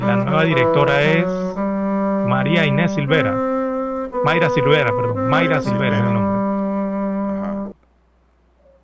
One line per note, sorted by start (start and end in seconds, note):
0.00 0.25 G3
0.26 0.48 F#3
0.48 1.00 E3
1.03 1.54 F#3
1.55 3.06 G3
3.06 4.08 C4
4.11 5.14 B3
5.14 5.63 C4
5.63 7.68 G3